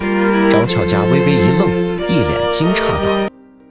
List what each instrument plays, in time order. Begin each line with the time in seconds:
0.00 cello G3, viola A#3, violin F4 A#4
0.33 violin E4
0.65 cello F3, viola F4, violin A4 C5
1.98 cello A#3, violin A#4 D5
2.62 cello A3, viola G4, violin D#5
2.96 cello G3